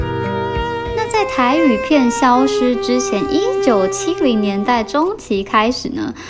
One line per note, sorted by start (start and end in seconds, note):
0.00 1.14 A#4
1.14 1.90 C5
1.90 2.29 A#4
2.34 2.72 G#4
2.72 5.03 G4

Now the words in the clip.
台语片消失之前，一九七零年代中期开始呢，